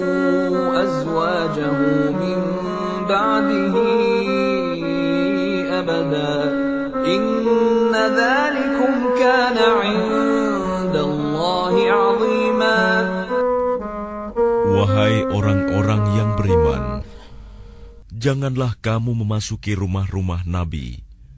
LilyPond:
\new Staff \with { instrumentName = "bassoon" } { \time 4/4 \tempo 4 = 113 cis'4 c'4 gis4 cis'4 | fis4 gis4 cis'4 ais4 | c'4 cis'2 cis4 | cis'4 c'4 ais4 c'4 |
cis'4 b4 ais8 gis16 fis16 cis'4 | fis4 gis4 ais4 b4 | fis4 b4 gis4 ais4 | c'4 cis'4 gis4 ais8 gis8 | }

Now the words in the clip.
ازواجه من بعده ابدا ان ذلكم كان عند الله عظيما. Wahai orang-orang yang beriman, janganlah kamu memasuki rumah-rumah Nabi,